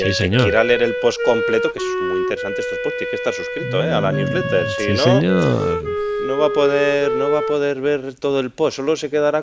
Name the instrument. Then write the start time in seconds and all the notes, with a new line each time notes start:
clarinet
0.01 C#5
0.31 B4
1.16 A#4
1.74 F#4
2.34 B4
4.10 C#5
5.26 B4
5.56 A4
5.82 G#4
6.98 A4